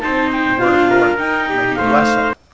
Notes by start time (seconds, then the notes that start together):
0.00 C4 D#4 C5 A5
0.31 G5
0.57 D4 F4 F5
0.89 A#4
1.17 D#4 G5
1.49 G4
1.74 A3 C5 F5